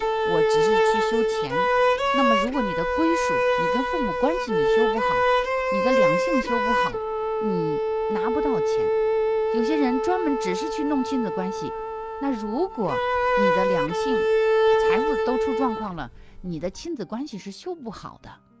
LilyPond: \new Staff \with { instrumentName = "violin" } { \time 4/4 \tempo 4 = 121 a'2. b'4 | cis''4 b'2.~ | b'4 a'4 b'4 c''4~ | c''4 b'4 a'2~ |
a'1~ | a'1~ | a'2 b'2 | a'1 | }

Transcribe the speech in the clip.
我只是去修钱。那么如果你的归属、你跟父母关系你修不好，你的两性修不好，你拿不到钱。有些人专门只是去弄亲子关系，那如果你的两性，财富都出状况了，你的亲子关系是修不好的，